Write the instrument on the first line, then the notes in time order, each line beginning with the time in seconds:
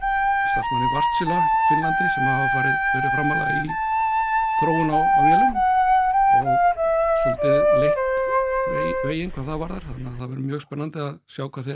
flute
0.00 G5
0.61 A#5
1.25 A5
1.81 G5
3.67 A5
4.90 G5
5.52 F#5
6.12 G5
6.44 F5
6.75 E5
7.37 D5
7.95 C5